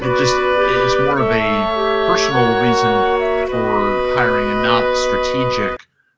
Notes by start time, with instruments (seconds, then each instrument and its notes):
0.00 bassoon B3, clarinet F#4, oboe B4, flute D5
0.55 clarinet G4
1.15 bassoon A3, clarinet A4, oboe C#5, flute E5
1.75 clarinet G4
2.30 bassoon A#3, clarinet F#4, flute F#5
3.19 flute E5
3.47 bassoon B3, oboe B4, flute D#5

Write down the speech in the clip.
that just is more of a personal reason for hiring and not strategic.